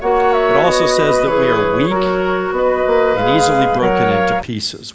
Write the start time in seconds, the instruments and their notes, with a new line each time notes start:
0.00 bassoon A#3, clarinet F#4, oboe C#5, flute F#5
0.32 flute E5
0.63 bassoon B3, flute D#5
0.96 oboe B4
1.25 bassoon E3, clarinet G#4, flute C#5
1.89 bassoon F#3, clarinet F#4, oboe A#4
2.51 bassoon B3, oboe B4, flute D#5
2.86 bassoon A#3
3.16 bassoon G#3, clarinet G#4, flute F5
3.77 bassoon F#3, clarinet A#4, oboe C#5, flute F#5
4.10 flute F5